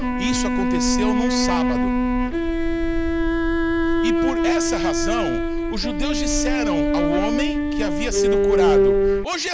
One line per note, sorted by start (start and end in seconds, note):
0.00 2.31 B3
2.31 5.77 E4
5.82 8.10 D4
8.10 9.25 G3